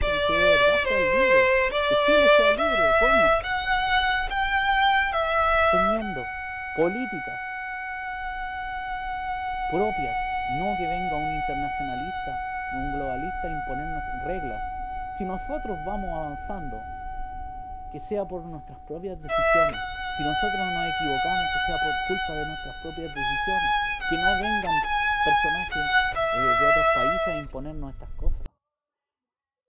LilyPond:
\new Staff \with { instrumentName = "violin" } { \time 4/4 \tempo 4 = 70 d''4 c''4 d''4 e''4 | fis''4 g''4 e''4 fis''4~ | fis''1~ | fis''1~ |
fis''1~ | fis''2~ fis''8 e''8 fis''4~ | fis''2. gis''4 | fis''8 gis''16 a''16 gis''4 fis''8 e''4. | }